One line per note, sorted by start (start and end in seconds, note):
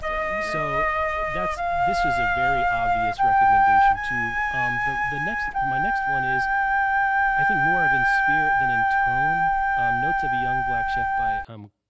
0.01 1.56 D#5
1.56 3.14 F5
3.17 3.94 G5
3.94 5.52 G#5
5.53 11.45 G5